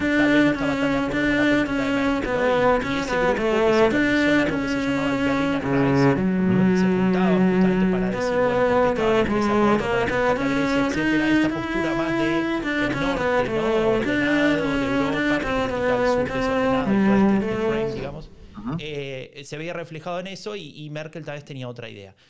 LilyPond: \new Staff \with { instrumentName = "cello" } { \time 4/4 \tempo 4 = 107 d'4 cis'4 d'4 cis'4 | b4 cis'8 b8 a4 d'4 | cis'2 cis4 fis4~ | fis2~ fis8 b4. |
a8 gis4 ais8 b8 cis'4 dis'8~ | dis'8 e'2 d'8 cis'8 b8 | a4 d'4 cis'4 d'8 c'8 | b4 c'4 g4 a4 | }